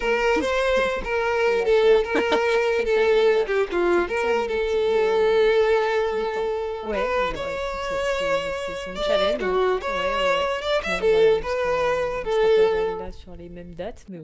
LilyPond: \new Staff \with { instrumentName = "violin" } { \time 4/4 \tempo 4 = 147 ais'4 c''4. ais'4. | a'4 ais'2 a'4~ | a'8 g'8 f'4 ais'4 a'4~ | a'1~ |
a'4 b'4 cis''2~ | cis''2 d''4 fis'4 | cis''2 d''8 e''8 a'4 | b'2 a'2 | }